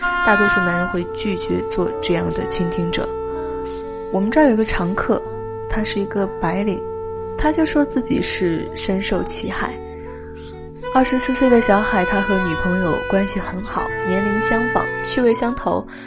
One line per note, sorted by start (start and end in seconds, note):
0.00 0.97 F4
0.97 10.81 A4
10.82 13.76 B4
13.76 15.24 A4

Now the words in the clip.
大多数男人会拒绝做这样的倾听者。我们这儿有个常客，他是一个白领，他就说自己是深受其害。二十四岁的小海，他和女朋友关系很好，年龄相仿，趣味相投。